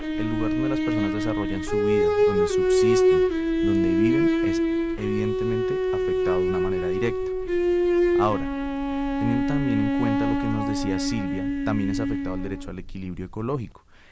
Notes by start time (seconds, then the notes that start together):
0.00 D#4
1.67 G#4
2.49 F#4
3.30 E4
4.98 F#4
7.47 F4
8.29 C#4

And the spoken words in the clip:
el lugar donde las personas desarrollan su vida, donde subsisten, donde viven, es evidentemente afectado de una manera directa. Ahora, teniendo también en cuenta lo que nos decía Silvia, también es afectado el derecho al equilibrio ecológico.